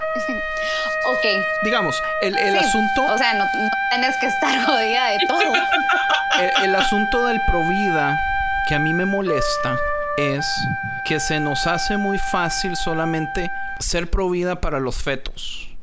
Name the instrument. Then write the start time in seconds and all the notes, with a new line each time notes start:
trumpet
0.00 D#5
2.32 G5
9.26 D5
10.36 G5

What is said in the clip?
Ok. digamos, el, el sí. asunto. O sea, no, no tenés que estar jodida de todo. el, el asunto del provida que a mí me molesta es que se nos hace muy fácil solamente ser provida para los fetos.